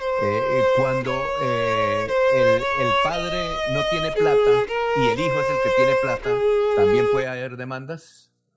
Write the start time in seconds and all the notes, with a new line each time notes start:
0.00 C5
1.05 C#5
2.08 C5
2.59 C#5
3.12 D#5
4.15 G#4
4.67 A#4
5.16 C5
6.23 G#4